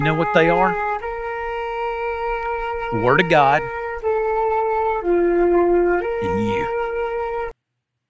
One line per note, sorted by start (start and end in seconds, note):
0.00 0.98 G#4
1.00 4.00 A#4
4.02 5.02 A4
5.02 6.01 F4
6.01 7.51 A#4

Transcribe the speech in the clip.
know what they are? The Word of God and you.